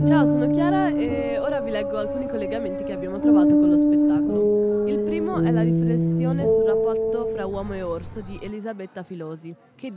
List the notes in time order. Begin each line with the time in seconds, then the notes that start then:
0.00 D4
1.08 C#4
3.20 D4
4.27 G#3
5.33 E3
6.41 A3